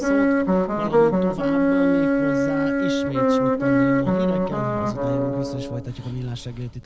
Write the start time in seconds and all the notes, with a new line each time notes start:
0.00 C#4
0.46 F#3
0.67 G#3
0.91 A#3
1.10 F#3
1.37 C#4
3.13 C4
3.58 C#4
4.05 F#3
4.50 G#3
4.93 C#3